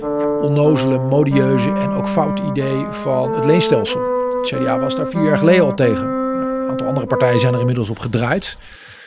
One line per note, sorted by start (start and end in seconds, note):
0.00 0.62 D3
0.62 1.26 C3
1.30 2.58 G3
2.58 3.21 G#3
3.21 3.85 A3
3.85 4.50 B3
4.51 5.12 C4
5.12 5.77 G3
5.79 7.06 C4
7.06 7.70 B3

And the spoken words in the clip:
onnozele, modieuze en ook foute idee van het leenstelsel. CDA was daar vier jaar geleden al tegen. Een aantal andere partijen zijn er inmiddels op gedraaid.